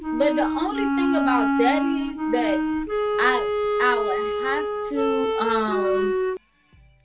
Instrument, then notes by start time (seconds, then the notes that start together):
clarinet
0.00 D#4
0.70 C#4
2.14 D#4
2.86 G#4
4.93 A4
5.67 F#4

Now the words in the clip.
but the only thing about that is that I I would have to um